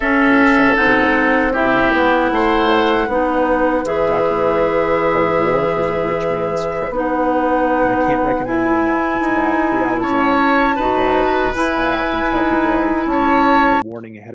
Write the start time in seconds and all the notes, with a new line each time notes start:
0.00 C#4 A4 E5
0.75 C4 D#4 F#5
1.52 E4 G4 E5
1.92 B3 F#5
2.31 A3 C5
3.07 B3 D#4 B4
3.84 E3 G#4 E5
6.89 B3 D#4
6.97 F#5
8.45 E4 G#5
9.20 D#4
9.99 C#4 C#5 A5
10.75 D#4 F#4 B4
11.54 E4 G#5
12.32 D#4
13.06 C#4 C#5 A5